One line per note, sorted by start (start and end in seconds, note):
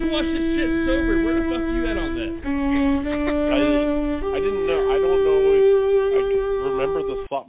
0.00 2.41 E4
2.44 3.04 C#4
3.04 4.22 D4
4.22 7.25 G4